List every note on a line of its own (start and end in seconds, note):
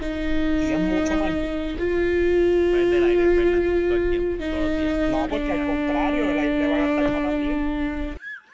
0.00 1.76 D#4
1.78 4.39 F4
4.39 5.27 D#4
5.30 8.17 D4